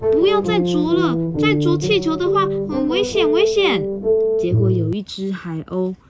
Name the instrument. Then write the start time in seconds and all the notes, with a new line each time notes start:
tuba
0.01 A3
0.20 G3
0.44 F3
0.89 E3
1.34 D3
1.81 F#3
2.24 G3
2.72 C4
2.88 B3
3.13 A3
3.56 G3
4.03 A3
4.50 A2